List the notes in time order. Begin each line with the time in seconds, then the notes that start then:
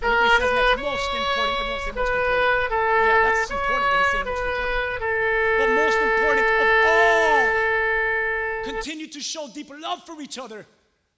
0.02 A#4
0.40 B4
0.77 C#5
1.95 B4
2.70 A4
3.49 C#5
4.25 B4
5.00 A4